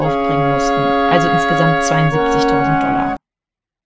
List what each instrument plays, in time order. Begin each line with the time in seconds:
0.00 bassoon C#4, clarinet G#4, oboe C#5, flute F5
2.11 bassoon A#3, clarinet C#4, flute F#5
2.64 bassoon G#3